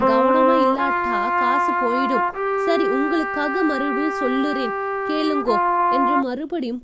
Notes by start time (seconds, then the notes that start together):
0.00 C4
0.77 F4
2.33 G4
5.47 F4